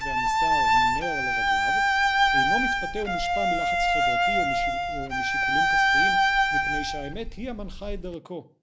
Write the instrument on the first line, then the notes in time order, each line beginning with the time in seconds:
violin
0.00 A5
1.01 G5
3.06 F5
5.09 G5